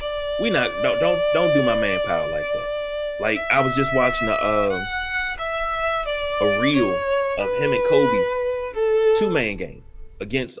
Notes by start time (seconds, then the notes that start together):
0.00 D5
3.34 E5
4.69 F#5
5.38 E5
6.05 D5
6.73 C#5
7.39 B4
8.73 A4